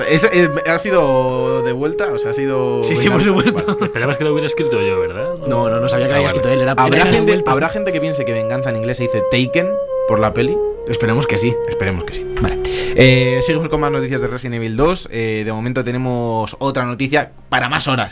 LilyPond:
\new Staff \with { instrumentName = "horn" } { \time 4/4 \tempo 4 = 134 cis''2 c''4 ais'4 | gis'1~ | gis'4 cis''8 b'8 ais'4. c''8 | cis''2 c''4 gis'4~ |
gis'4 cis''2. | c''4 cis''4 c''4 gis'4 | ais'2~ ais'8. gis'16 fis'4~ | fis'4 b'4. ais'4 gis'8 | }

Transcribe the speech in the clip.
Es- eh, ¿Ha sido de vuelta? O sea, ha sido. Sí, sí, por supuesto. Vale. Esperabas que lo hubiera escrito yo, ¿verdad? No, no, no sabía que Ah, lo había vale. escrito él. Era, ¿Habrá era gente. ¿Habrá gente que piense que venganza en inglés se dice Taken por la peli? Esperemos que sí. Esperemos que sí. Vale. Eh, seguimos con más noticias de Resident Evil 2. Eh, de momento tenemos otra noticia para más horas.